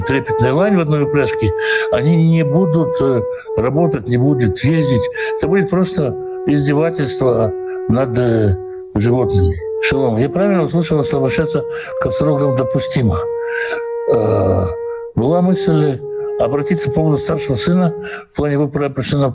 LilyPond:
\new Staff \with { instrumentName = "horn" } { \time 4/4 \tempo 4 = 105 ais'8 a'8 g'8 a'2~ a'8 | b'2 a'8 g'8 fis'4 | b'4 a'8 g'8 fis'2~ | fis'2.~ fis'8. g'16~ |
g'8. a'4 f'4 ais'4~ ais'16~ | ais'8. c''2 ais'4~ ais'16~ | ais'2~ ais'8 gis'8 g'4 | gis'1 | }